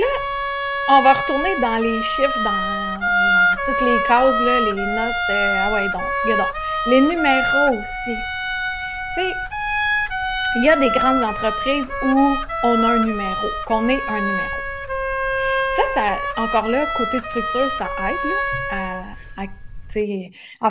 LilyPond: \new Staff \with { instrumentName = "oboe" } { \time 4/4 \tempo 4 = 101 cis''2. dis''4~ | dis''4 f''4 cis''4 dis''4 | f''2 cis''4 dis''4 | f''4 fis''2. |
gis''4 fis''4 e''4 dis''4 | cis''8 dis''8 e''4 dis''4 cis''4~ | cis''4 c''2 cis''8 dis''8 | e''4 dis''4 cis''2 | }